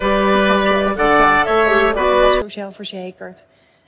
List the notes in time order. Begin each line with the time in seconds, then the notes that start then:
0.00 G3 G4 B4 D5
0.95 D3 A4 D5 F#5
1.44 A3 C#5 E5
1.68 G4
1.93 B3 F#4 B4 D5